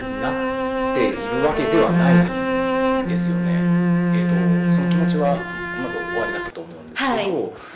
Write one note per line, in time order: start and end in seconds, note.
0.00 1.13 C4
1.13 1.51 A#3
1.52 1.88 A3
1.88 2.27 F3
2.27 3.04 C4
3.04 5.35 F3
5.36 6.50 F4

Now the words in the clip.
なっているわけではないですよね。えー、とその気持ちはまず終わりだったと思うんですけど、